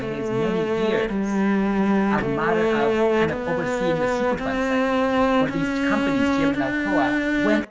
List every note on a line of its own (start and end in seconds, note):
0.00 1.09 A3
1.09 2.18 G3
2.21 3.29 A3
3.29 4.38 B3
4.38 5.47 C4
5.48 6.54 C#4
6.54 7.63 D4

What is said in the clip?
his many years of matter of kind of overseeing the Superfund site where these companies, GM and Alcoa, went